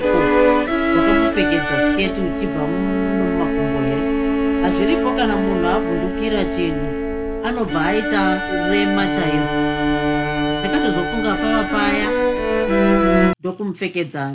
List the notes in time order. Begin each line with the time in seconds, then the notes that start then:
0.00 B3 D4 G#4 B4
0.66 C#4 E4 A4 E5
1.33 D4 F#5
2.01 A3 C#4 E5
7.68 D4 F#5
8.99 D3
11.36 D4
11.68 C#4
12.02 B3 B4
12.36 A3
12.67 G3 E4 E5
13.01 F#3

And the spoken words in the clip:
ko wakambopfekedza sketi uchibva muno mumakumbo here? Hazviripo kana munhu avhundukira chinhu anobva aita rema chairo. Ndakatozofunga pava paya ndokumupfekedza